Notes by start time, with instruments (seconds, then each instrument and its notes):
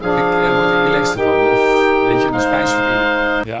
0.00 bassoon F3, saxophone D4, clarinet G#4, oboe F5
1.15 bassoon D#3, saxophone D#4, clarinet G4, oboe G5
2.32 bassoon G#3, clarinet C5, oboe F5